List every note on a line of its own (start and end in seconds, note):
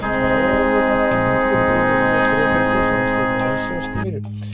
0.00 4.04 G#3
0.00 4.04 C4
0.00 4.04 D#4
0.00 4.04 G#4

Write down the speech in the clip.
まあ、大げさな身振り手振りでプレゼンテーションしている練習をしてみる。